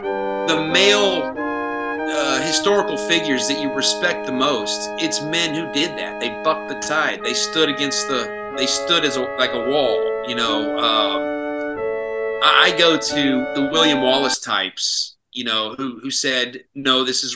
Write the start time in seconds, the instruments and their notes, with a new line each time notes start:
0.00 tuba G3, trombone D4, horn B4, trumpet G5
0.67 tuba C4, trombone D#4, horn C5
1.34 tuba D4, trombone F4, horn A#4, trumpet G#5
1.97 tuba D#4, trombone D#4, trumpet G5
2.64 tuba G#3, horn C5, trumpet G#5
7.19 trombone G#4, trumpet D#5
8.51 tuba C#4, horn C#5, trumpet E5
9.81 tuba A3, trombone A4
10.45 tuba D4, horn D5, trumpet F#5
11.75 tuba A3, horn C#5, trumpet E5
13.08 tuba D4, horn D5, trumpet F#5
13.40 tuba C#4
13.72 tuba B3, trombone D4, trumpet G5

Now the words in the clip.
the male uh, historical figures that you respect the most it's men who did that. They bucked the tide. They stood against the they stood as a like a wall you know um, I go to the William Wallace types, you know, who who said, "No, this is